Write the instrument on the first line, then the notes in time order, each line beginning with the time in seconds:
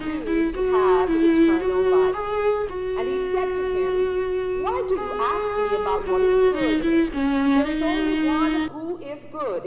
viola
0.00 D#4
0.27 E4
0.54 F#4
1.07 E4
1.60 F#4
2.13 G#4
2.69 F#4
4.96 G#4
6.06 F#4
6.54 D#4
6.82 E4
7.13 C#4
7.64 D#4